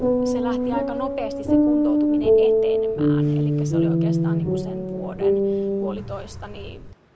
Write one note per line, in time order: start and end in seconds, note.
0.00 0.72 B3
0.72 1.46 C#4
1.47 2.22 D4
2.23 2.96 A3
2.96 3.70 D3
3.70 4.44 E3
4.45 5.19 F#3
5.19 5.93 G3